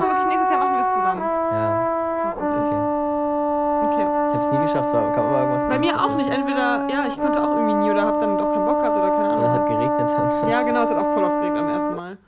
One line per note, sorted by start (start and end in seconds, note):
0.00 1.16 F#4
1.16 2.36 E4
2.39 5.99 D4
5.99 7.17 C#4
7.17 11.97 D4